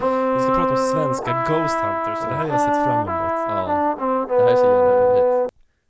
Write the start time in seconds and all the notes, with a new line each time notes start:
0.00 C4
1.26 E4
2.49 D4
3.06 E4
3.66 D4
3.99 C4
4.27 B3